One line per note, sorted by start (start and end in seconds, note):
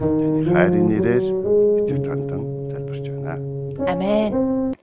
0.00 0.45 D#3
0.45 0.92 F3
0.97 1.44 F#3
1.44 1.89 G#3
1.89 3.78 C#3
3.78 4.26 C#4
4.31 4.73 C4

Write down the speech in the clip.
таны хайрын нэрээр эцэг тандан залбирч байна. Амен.